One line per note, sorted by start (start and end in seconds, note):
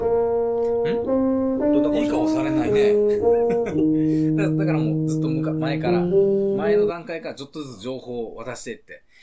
0.00 1.06 A#3
1.06 1.59 C4
1.59 2.11 D4
2.11 2.65 D#4
2.65 3.18 G#3
3.21 3.71 A#3
3.71 5.83 D#3
5.84 6.09 F3
6.09 6.62 G3
6.62 6.88 G#3